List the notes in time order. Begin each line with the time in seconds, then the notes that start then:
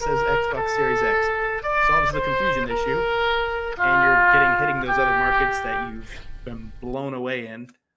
0.00 A#4
0.56 A4
1.62 D5
2.13 C5
2.69 A#4
3.77 F4
4.87 G4